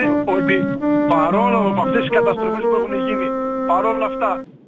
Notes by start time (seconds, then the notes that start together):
0.00 D4
0.26 C#4
0.79 D4
1.30 G3
1.81 C4
2.09 A#3
2.34 A3
2.60 A#3
2.87 C4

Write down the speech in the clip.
αυτό. ότι παρόλο από αυτές τις καταστροφές που έχουν γίνει, παρόλα αυτά,